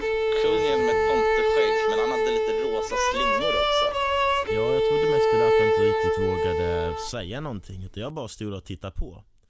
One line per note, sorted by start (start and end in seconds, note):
0.00 2.89 A4
2.90 3.14 B4
3.14 3.40 C#5
3.40 3.93 D5
3.93 4.45 C#5
4.46 7.09 A4